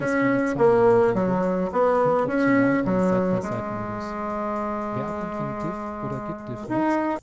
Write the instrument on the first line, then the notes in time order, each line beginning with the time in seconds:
bassoon
0.00 C#4
0.58 A#3
1.14 F#3
1.72 B3
2.27 C#4
2.85 F#3
3.42 G#3
6.68 D#4